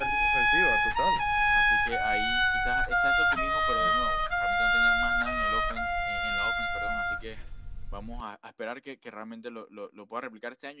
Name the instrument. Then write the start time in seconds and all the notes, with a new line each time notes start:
oboe
0.00 G#5
0.95 A#5
1.19 G#5
1.91 F#5
2.90 F5
3.36 D#5
4.29 F5
5.25 D#5
5.75 F5